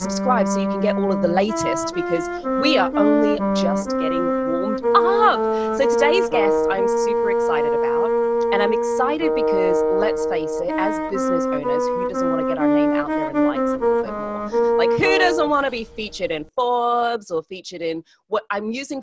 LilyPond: \new Staff \with { instrumentName = "bassoon" } { \time 4/4 \tempo 4 = 124 g2. e'4 | f'4 c'4 d'4 g4 | c'2 ais4 a4 | ais4 dis4 ais2~ |
ais2. dis4~ | dis2 dis'4 c'4 | b4 c'4 d'4 dis'8 d'8 | c'8 ais8 gis4 ais4 dis4 | }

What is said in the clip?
Subscribe so you can get all of the latest because we are only just getting warmed up. So today's guest I'm super excited about. And I'm excited because let's face it, as business owners, who doesn't want to get our name out there in lights a little bit more? Like, who doesn't want to be featured in Forbes or featured in what I'm using